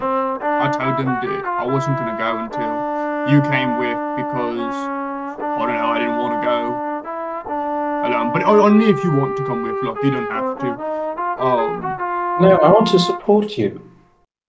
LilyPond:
\new Staff \with { instrumentName = "trombone" } { \time 4/4 \tempo 4 = 145 c'4 d'4 e'8 fis'8 g'8 f'8 | e'2 d'2~ | d'2. cis'4~ | cis'4 d'2.~ |
d'4 e'4 d'2~ | d'4 g'2. | gis'4 c'8 cis'8 dis'4 f'8 g'8 | gis'8 fis'8 f'2. | }